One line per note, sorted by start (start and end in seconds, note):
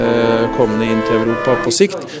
0.00 0.41 A2
0.00 0.61 C4
0.00 0.85 E4
0.00 0.64 A4
0.42 1.26 A3
0.66 0.85 D4
0.66 0.85 B4
0.85 1.26 E4
0.85 1.26 A4
0.85 1.26 C5
1.26 1.66 G#3
1.26 1.66 F4
1.26 1.66 B4
1.26 1.66 D5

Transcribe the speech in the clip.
kommende inn til Europa på sikt.